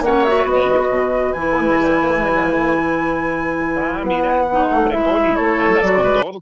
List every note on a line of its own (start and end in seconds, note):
0.00 0.44 A#3
0.00 0.26 C#4
0.00 0.46 C#5
0.00 0.24 F#5
0.24 1.36 F#4
0.24 0.46 E5
0.44 0.89 B3
0.44 5.35 B4
0.44 1.32 D#5
0.89 1.33 B2
1.32 4.01 E3
1.32 4.47 E4
1.32 3.99 G#5
4.01 4.68 B3
4.01 4.91 F#5
4.51 4.91 D#4
4.71 4.93 A3
4.91 5.37 G#3
4.91 5.80 E4
4.91 5.35 E5
5.35 5.82 A3
5.35 6.02 A4
5.35 5.79 C#5
5.80 6.02 F#3
5.80 6.22 F#4
5.80 6.22 D5
6.02 6.22 G#3
6.02 6.22 B4